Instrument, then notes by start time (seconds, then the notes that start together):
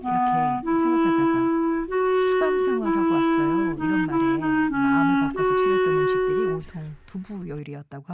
clarinet
0.00 B3
0.62 E4
1.88 F#4
2.81 E4
3.76 D#4
4.09 E4
4.38 D#4
4.69 C#4
5.34 F#4